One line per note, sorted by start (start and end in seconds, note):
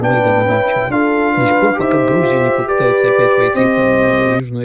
0.00 0.44 B3
0.00 0.45 D4
0.00 0.90 B4
0.00 0.91 G5
0.45 0.88 C#4
0.45 0.91 E4
0.88 1.76 D4
0.88 1.74 F4
0.88 1.33 A4
0.88 1.79 F5
1.33 1.77 B4
1.74 2.20 D#4
1.74 4.38 G4
1.74 2.66 C5
1.74 2.68 E5
2.20 2.65 F4
2.65 3.53 G4
2.65 3.52 B4
2.65 3.55 D5
3.52 4.40 C4
3.52 4.40 C5
3.52 4.40 D#5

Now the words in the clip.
Майдана нам чего? До сих пор, пока Грузия не попытается опять войти там э, в Южную